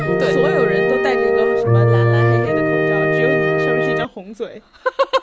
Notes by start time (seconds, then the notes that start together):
0.00 F3 A#3 G4 D#5
0.84 A#3
1.65 A#2 F4 D5
2.45 D#3 G4 D#5